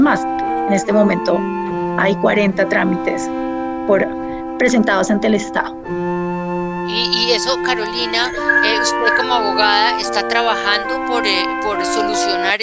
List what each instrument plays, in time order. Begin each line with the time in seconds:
0.00 double bass C4, clarinet E4, trumpet C5, flute G5
0.45 double bass A#3
0.84 double bass A3, clarinet F4, flute A5
1.26 double bass G3
1.69 double bass F3
2.50 double bass C4, clarinet E4, flute G5
5.83 double bass F3, clarinet F4, flute A5
7.51 double bass F4
7.93 double bass E4
8.35 double bass D4, trumpet D5, flute A#5
9.17 double bass C4, trumpet A4, flute A5
10.01 double bass A#3, trumpet D5, flute G5
10.84 double bass C4, clarinet E4, trumpet C5
11.69 double bass D4, clarinet F4, flute F5
12.11 trumpet B4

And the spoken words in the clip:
más. En este momento hay 40 trámites por, presentados ante el Estado. Y, eso, Carolina, eh, usted como abogada está trabajando por, eh, por solucionar